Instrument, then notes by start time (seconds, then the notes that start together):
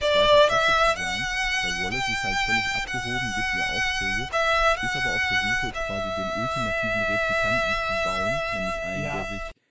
violin
0.01 D5
0.49 E5
0.96 F#5
1.90 G5
2.87 F#5
4.32 E5
4.76 F#5
5.74 E5